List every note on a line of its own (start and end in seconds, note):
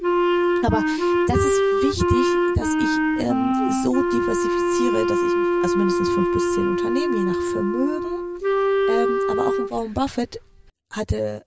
0.00 0.65 F4
0.65 0.97 D#4
0.97 1.29 F4
1.30 1.94 G4
1.96 2.57 F4
2.57 3.22 D#4
3.25 3.89 C4
3.90 8.41 F4
8.41 9.70 G4